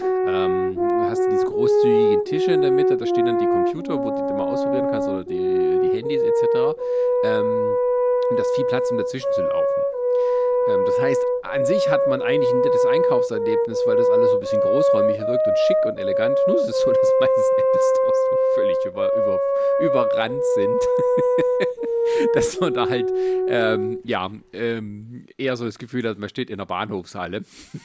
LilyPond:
\new Staff \with { instrumentName = "horn" } { \time 4/4 \tempo 4 = 80 fis'4 f'8 fis'8 gis'4 fis'4 | f'4 cis'2 fis'4 | ais'4 b'2.~ | b'16 cis''4 b'2 cis''8.~ |
cis''16 b'4. ais'8 b'4 cis''8.~ | cis''16 dis''4 cis''4 c''4.~ c''16~ | c''4~ c''16 cis''4.~ cis''16 b'4~ | b'4 ais'4 fis'2 | }